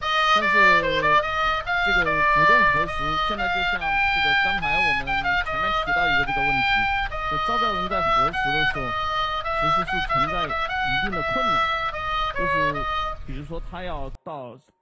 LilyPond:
\new Staff \with { instrumentName = "oboe" } { \time 4/4 \tempo 4 = 146 dis''4 d''4 c''8 d''8 dis''4 | f''4 d''2 dis''4~ | dis''16 f''4 g''2 gis''8.~ | gis''16 g''8 f''8 dis''4 f''4 g''8.~ |
g''4~ g''16 dis''2 e''8.~ | e''16 fis''4 dis''4.~ dis''16 e''4 | fis''8 e''8 dis''8 e''8 fis''4 e''4~ | e''4 dis''4 cis''4 dis''4 | }